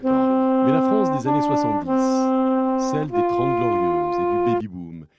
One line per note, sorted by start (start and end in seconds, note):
0.00 1.22 C4
1.22 1.83 D4
1.83 3.06 C4
3.08 4.61 F4